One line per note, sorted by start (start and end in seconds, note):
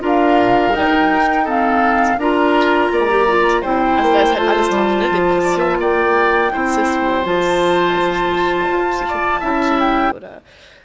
0.00 0.71 D4
0.00 0.72 F4
0.00 1.44 A#4
0.06 0.75 F5
0.71 2.16 D#4
0.71 1.46 D#4
0.71 1.47 G5
1.44 2.19 C4
1.44 2.16 A4
1.44 2.19 F5
2.18 2.90 D4
2.18 3.08 F4
2.18 2.91 A#4
2.18 3.63 A#5
2.91 3.63 A#3
2.91 3.61 D5
3.08 3.26 G4
3.27 3.63 F4
3.61 4.00 C4
3.61 4.36 E4
3.61 5.42 C5
3.61 4.36 G5
4.01 4.35 A#3
4.35 4.69 A3
4.35 6.51 F4
4.35 5.80 A5
4.69 5.05 G3
5.10 5.79 F3
5.43 5.58 D5
5.58 5.76 E5
5.79 6.51 A#3
5.79 6.52 D5
5.79 7.25 G5
6.51 7.25 C4
6.51 7.24 E4
6.51 9.05 C5
7.24 8.68 F3
7.24 9.41 F4
7.24 9.78 A5
8.68 9.40 F4
9.07 9.40 D5
9.40 10.12 C#4
9.40 10.12 E4
9.40 10.12 E5
9.79 10.12 G5